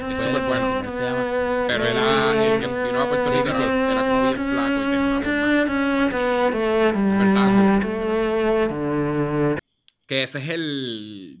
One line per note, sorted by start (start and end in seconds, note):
0.00 0.84 C4
0.84 1.71 B3
1.74 2.60 A3
2.60 3.47 B3
3.48 4.35 C4
4.36 5.23 C#4
5.25 5.67 D4
5.67 6.10 C#4
6.11 6.52 B3
6.52 6.94 A3
6.94 7.81 G3
7.82 8.69 A3
8.70 9.57 D3